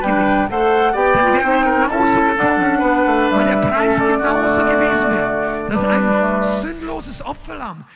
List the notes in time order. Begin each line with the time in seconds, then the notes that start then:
0.00 G3 D4 B4 G5
0.49 A3 A4 C5 F#5
0.92 B3 G4 D5 G5
1.22 F4
1.42 C4 D#4 C5
1.65 A#4
1.86 C#4 E4 A4 A5
2.36 D4 F#5
2.59 C#4
2.78 B3 B4
3.06 A3
3.30 G3 E5
3.73 A3 C#4 A4
3.98 D5
4.18 D3 A3 F#4
5.71 G3 D4 B4
6.18 A3